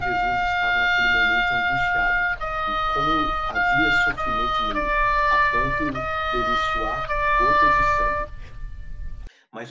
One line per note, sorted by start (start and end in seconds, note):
0.00 2.35 F5
2.40 3.53 D#5
3.53 4.12 F5
4.16 4.74 D#5
4.74 5.91 D5
5.94 7.08 D#5
7.08 8.26 D5